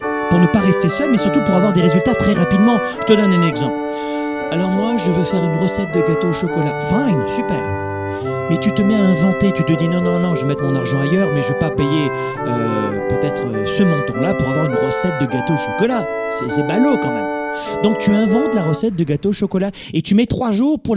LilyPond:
<<
  \new Staff \with { instrumentName = "trumpet" } { \time 4/4 \tempo 4 = 102 d''4. e''8 fis''4 e''4 | d''4 e''4 fis''2~ | fis''4 e''2 fis''4 | b'2 e''2~ |
e''2 d''2 | c''4 a'4 g'4 d''4 | e''4 fis''4 g''4 e''4 | fis''2 e''2 | }
  \new Staff \with { instrumentName = "horn" } { \time 4/4 a'4 b'8 cis''8 d''4 cis''4 | b'4 a'2. | b'2 a'2 | g'1~ |
g'4 a'2 g'4~ | g'4 fis'4 d'4 b'4 | c''2 b'4 a'4~ | a'2 b'4 a'4 | }
  \new Staff \with { instrumentName = "trombone" } { \time 4/4 fis'4 g'4 a'4. g'8 | fis'4 e'4 d'2~ | d'2 cis'4 d'4~ | d'2 c'2~ |
c'2. b4 | e'4 d'8 c'8 b4 g'4~ | g'4 a'4 d'4 e'4 | d'2. cis'4 | }
  \new Staff \with { instrumentName = "tuba" } { \time 4/4 d'4 g4 d4 a4 | b4 cis'4 d'4. cis'8 | b8 a8 g4 a4 d4 | g4 g,4 c4 c'4~ |
c'8 b8 a8 g8 f4 g4 | c4 d4 g2 | c'4 a4 b4 cis'4 | d'2 gis4 a4 | }
>>